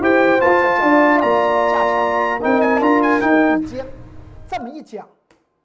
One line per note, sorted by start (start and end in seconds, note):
0.00 0.40 E4
0.00 0.40 G4
0.00 0.81 C5
0.00 0.40 G5
0.40 2.40 F4
0.40 0.82 F4
0.40 1.20 A5
0.81 1.22 D4
0.81 2.41 D5
1.21 2.43 A#3
1.21 2.41 A#5
2.41 2.80 C4
2.41 2.81 D#4
2.41 3.61 A#4
2.41 2.60 G5
2.60 2.80 G#5
2.80 3.20 D4
2.80 3.21 F4
2.80 3.02 A#5
3.02 3.20 G#5
3.20 3.61 D#4
3.20 3.60 G5